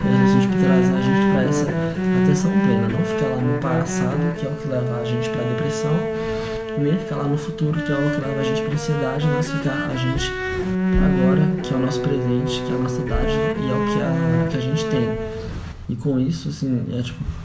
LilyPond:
\new Staff \with { instrumentName = "cello" } { \time 4/4 \tempo 4 = 124 g4 fis4 g4 d8 e8 | fis4 g4 a4 d8 e8 | fis8 d8 a2.~ | a1 |
d'4 a4 ais4 b8 cis'8 | d'8 e'8 fis'4 fis2 | b,2. a4 | gis4 e4 a2 | }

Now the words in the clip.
assim, tipo, trazer a gente para essa atenção plena, não ficar lá no passado, que é o que leva a gente para depressão, nem ficar lá no futuro, que é o que leva a gente para ansiedade, mas ficar a gente agora, que é o nosso presente, que é a nossa dádiva e é o que a, que a gente tem. E com isso, assim, é tipo,